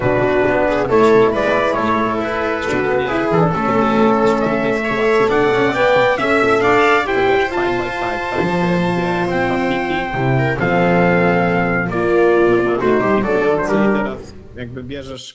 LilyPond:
<<
  \new Staff \with { instrumentName = "trumpet" } { \time 4/4 \tempo 4 = 136 b'2 cis''4 d''4 | cis''4 b'2~ b'8 a'8~ | a'2 e''2 | fis''4 g''4 e''4 f''4 |
g''4 a''2.~ | a''4 g''2. | f''2. d''4~ | d''4 c''4 d''8. c''16 ais'4 | }
  \new Staff \with { instrumentName = "viola" } { \time 4/4 fis'4. gis'8 a'4 b'4 | a'2. gis'4 | a'2. cis''4 | d''2 e''4 d''4 |
c''1~ | c''2.~ c''8 ais'8 | a'2. f'4~ | f'4 fis'8 g'8 a'4 g'4 | }
  \new Staff \with { instrumentName = "horn" } { \time 4/4 d'2 e'2~ | e'2 fis'4 e'8. d'16 | cis'2. a'4~ | a'4 b'4 a'2 |
g'4 f'2.~ | f'2. e'4 | c'2. ais4~ | ais4 dis'4 d'2 | }
  \new Staff \with { instrumentName = "double bass" } { \time 4/4 b,4 b4 a4 gis4 | a4 e'4 d'8 b8 e'8 e8 | a1 | d'8 cis'8 b4 cis'4 d'4 |
e'4 f'2 f4~ | f4 c'2 c4 | f2. ais4~ | ais4 a8 g8 fis4 g4 | }
>>